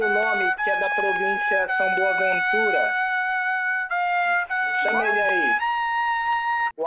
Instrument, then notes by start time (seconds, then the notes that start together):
trumpet
0.00 F#5
0.57 G#5
1.67 F#5
3.89 F5
4.49 F#5
5.03 G#5
5.59 A#5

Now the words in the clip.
o nome, que é da província São Boaventura. Chama ele aí. O